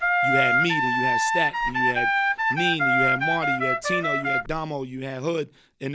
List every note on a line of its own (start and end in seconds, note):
0.00 0.69 F5
0.69 1.52 A5
1.52 1.73 A#5
1.74 1.95 A5
1.95 2.36 G5
2.37 2.55 A5
2.55 2.76 G5
2.79 3.20 F5
3.20 3.40 G5
3.41 3.59 F5
3.59 3.80 E5
3.84 4.02 D5
4.02 4.23 E5
4.24 4.45 F5